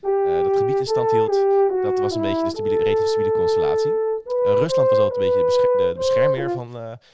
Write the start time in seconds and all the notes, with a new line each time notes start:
0.03 G4
0.87 A4
1.27 G4
1.69 F#4
2.11 E4
2.54 A4
4.26 B4
4.68 C5
5.10 B4
5.96 C5
6.37 F4